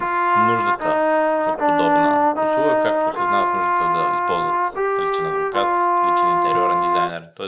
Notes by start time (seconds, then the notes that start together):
0.00 F4
0.79 D#4
1.58 D4
2.35 D#4
3.14 F4
4.75 G4
5.53 F4